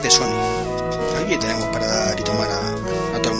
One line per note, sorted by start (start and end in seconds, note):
0.00 0.65 A#3
0.00 1.24 F#4
0.00 0.62 C#5
0.00 0.63 F#5
0.63 0.96 B3
0.63 2.82 B4
0.63 1.24 D#5
0.96 1.27 A#3
1.24 1.88 G#3
1.24 1.86 E4
1.24 1.86 E5
1.87 2.18 F#3
1.87 2.18 F#4
1.87 2.49 D#5
2.18 2.80 E3
2.18 2.80 G#4
2.49 3.39 C#5
2.80 3.39 F#3
2.80 3.11 F#4
2.80 3.39 A#4
3.12 3.39 E4